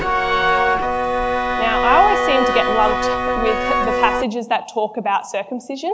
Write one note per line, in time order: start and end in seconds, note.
0.00 0.78 A#3
0.00 4.23 F#4
0.00 0.77 C#5
0.00 0.77 F#5
0.79 4.23 B3
0.79 3.46 B4
0.79 4.23 D#5
3.46 3.84 C#5
3.84 4.23 B4